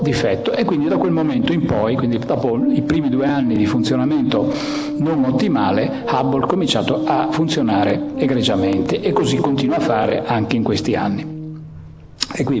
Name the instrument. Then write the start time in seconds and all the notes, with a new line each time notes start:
tuba
0.00 A#3
0.84 C4
1.72 C#4
2.57 D4
3.42 D#4
4.30 D4
5.14 C4
6.00 A#3
6.85 D#4
7.69 D4
8.13 C4
8.54 A#3
9.00 G#3
9.82 A#3
10.69 D#3